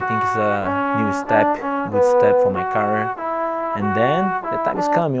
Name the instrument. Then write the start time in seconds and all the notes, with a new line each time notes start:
trombone
0.00 F#4
0.64 C#4
1.26 D4
1.61 C#4
1.91 B3
2.54 F#4
3.17 E4
3.81 F#4
4.43 E4
4.76 D4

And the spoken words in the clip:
think it's a new step, good step for my career. And then the time is coming,